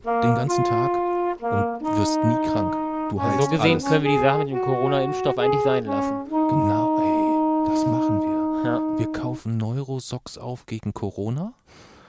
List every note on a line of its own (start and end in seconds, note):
0.03 0.46 A#3
0.46 1.35 F4
1.39 1.81 A#3
1.81 3.13 D#4
3.13 3.58 C#4
3.60 3.80 B3
3.80 4.02 C#4
4.02 4.46 G#4
4.49 5.36 F#4
5.36 5.81 G#4
5.82 6.26 C#4
6.26 9.39 D#4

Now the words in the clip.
den ganzen Tag und wirst nie krank. Du Also heilst so gesehen alles. können wir die Sache mit dem Corona-Impfstoff eigentlich sein lassen. Genau, ey, das machen wir. Ja. Wir kaufen Neurosocks auf gegen Corona